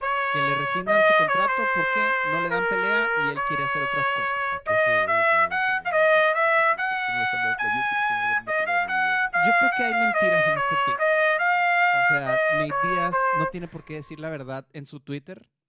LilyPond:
\new Staff \with { instrumentName = "trumpet" } { \time 4/4 \tempo 4 = 142 cis''2 dis''4 cis''8 c''8~ | c''2 ais'2 | cis''2. dis''4 | e''4 fis''8. f''16 dis''4 e''4 |
fis''2 gis''2 | dis''8 f''8 fis''4 f''4 fis''8 f''8 | dis''4 cis''4 dis''4 f''4~ | f''4 dis''4 cis''4 c''4 | }